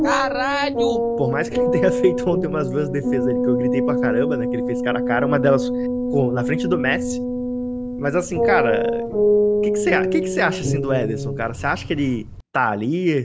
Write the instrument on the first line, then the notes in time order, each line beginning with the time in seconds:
tuba
0.00 C#4
0.75 A#3
1.53 B3
2.30 F#3
3.03 B3
8.35 A#3
9.11 G#3
9.86 F#3
10.64 C#3